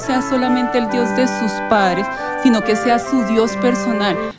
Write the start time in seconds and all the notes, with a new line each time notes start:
0.00 C#4 E4 A4 E5
0.43 D4 F#5
0.87 G3 B4 G5
1.73 C4 E4 C5
2.16 B3 D4 D5
2.60 A3 G4 F5
2.84 B3
3.01 C4 C5 E5
3.46 G3 D5
4.13 A3